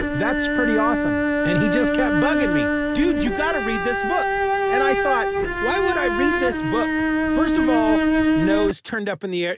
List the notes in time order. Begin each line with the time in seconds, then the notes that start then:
0.00 D4
3.25 G4
5.44 F4
6.51 D#4